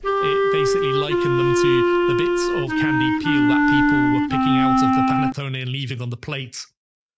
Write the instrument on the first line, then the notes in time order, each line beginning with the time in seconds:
clarinet
0.03 G4
1.08 F4
2.67 D#4
3.22 D4
4.29 C4